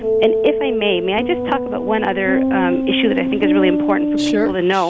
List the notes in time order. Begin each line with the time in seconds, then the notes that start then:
0.00 A3
1.16 B3
2.25 C4
3.39 D4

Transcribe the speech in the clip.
And if I may, may I just talk about one other um, issue that I think is really important for sure, people to know?